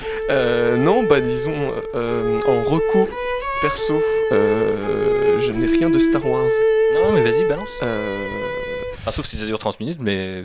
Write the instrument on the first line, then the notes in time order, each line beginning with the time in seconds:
viola
0.02 A4
2.07 G#4
2.74 A4
3.11 B4
3.41 C#5
3.76 A4
4.82 G#4
5.53 E4
6.22 A4
7.56 B4